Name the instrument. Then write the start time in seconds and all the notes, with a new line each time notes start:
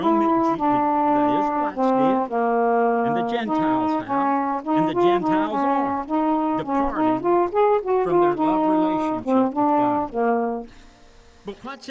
saxophone
0.00 E4
0.56 D4
1.73 C4
2.28 A#3
3.44 D#4
4.04 C#4
4.63 D#4
4.92 F4
5.19 D#4
5.47 C#4
6.05 D#4
6.62 C#4
6.93 D#4
7.20 F4
7.51 G#4
7.82 F#4
8.07 F4
8.34 D#4
9.23 C4
9.52 D4
10.09 A#3